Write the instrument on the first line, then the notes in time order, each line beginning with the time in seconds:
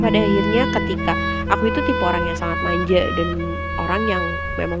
oboe
0.02 B4
0.97 C#5
1.46 B4
2.40 C#5
2.87 D#5
3.38 C#5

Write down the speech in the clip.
pada akhirnya ketika aku itu tipe orang yang sangat manja dan orang yang memang